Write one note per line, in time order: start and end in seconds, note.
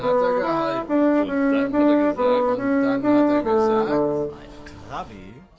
0.00 0.41 B3
0.41 0.84 E4
0.88 1.26 D4
1.26 1.69 C#4
1.72 2.15 D4
2.15 2.56 B3
2.56 2.99 C#4
3.02 3.43 D4
3.43 3.85 A3
3.85 4.28 D3